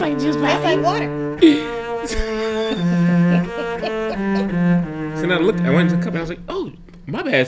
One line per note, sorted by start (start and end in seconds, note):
0.00 1.38 D3
1.40 2.08 A#3
2.08 2.76 A3
2.76 3.45 F3
3.45 3.79 A#3
3.79 4.14 A3
4.14 4.49 G3
4.51 4.83 F3
4.83 5.51 D#3
5.51 6.20 F3